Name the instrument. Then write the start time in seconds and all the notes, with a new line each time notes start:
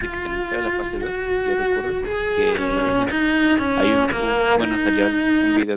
cello
0.01 F4
1.01 F#4
2.04 G#4
2.57 C#4
3.10 D#4
3.58 C#4
4.11 A#3
4.59 D#4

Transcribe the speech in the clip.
de que se anunciara la fase 2, yo recuerdo que hay un, hu- bueno, salió un video